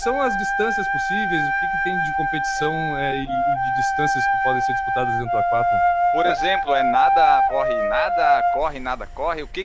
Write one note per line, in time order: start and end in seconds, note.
0.00 3.25 G5
3.26 3.54 F5
3.54 5.24 G5
5.24 6.36 F5
6.36 6.65 G5
6.66 6.92 F5
6.92 7.49 G5
7.49 8.06 D#5
8.06 8.62 F5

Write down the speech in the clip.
são as distâncias possíveis, o que, que tem de competição é, e, de distâncias que podem ser disputadas dentro do Aquathlon. Por exemplo, é nada corre nada, corre nada corre. O que,